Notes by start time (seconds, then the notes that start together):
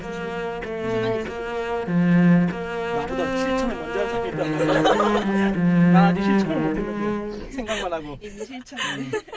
0.00 A#3
0.64 A3
1.27 A#3
1.87 F3
2.51 A#3
3.08 C4
3.71 A#3
4.32 D#3
4.91 G#3
5.23 G3
5.55 F3
6.16 G3
6.45 D#3
6.78 G#3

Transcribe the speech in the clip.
조심해. 음. 주변에 있을 수도 있어요. 나보다 실천을 먼저 한 사람이 있단 말이야. 난 아직 실천을 못했는데, 생각만 하고. 이미 실천.